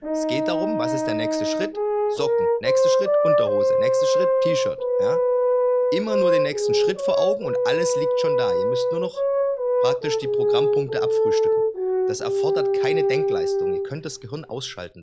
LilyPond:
\new Staff \with { instrumentName = "horn" } { \time 4/4 \tempo 4 = 138 dis'1 | gis'4 ais'4 c''4 d''4 | c''2. b'4~ | b'2 c''4 gis'4 |
cis''4 b'2.~ | b'4 cis''4 b'4 a'8 gis'8~ | gis'4 a'2 fis'4 | g'1 | }